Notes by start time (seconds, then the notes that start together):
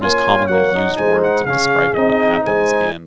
0.00 A#3 F4 C#5 G#5
0.46 F#3 A#3 F#5
0.73 D#4
0.96 G#3 C5 G#5
1.22 F#5
1.45 C#3 C#4 G#4 F5
1.93 C4 D#4 D#5
2.44 G#3 C5 G#5